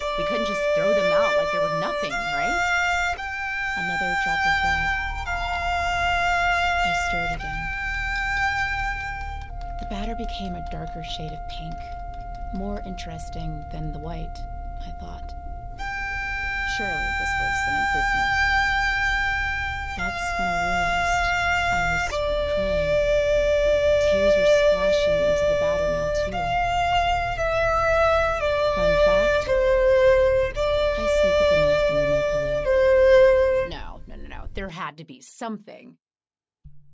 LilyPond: \new Staff \with { instrumentName = "violin" } { \time 4/4 \tempo 4 = 57 d''2 f''4 g''4~ | g''4 f''2 g''4~ | g''4 f''2.~ | f''2. g''4~ |
g''2. f''4~ | f''4 d''2.~ | d''4 f''4 e''4 d''4 | c''4 d''2 c''4 | }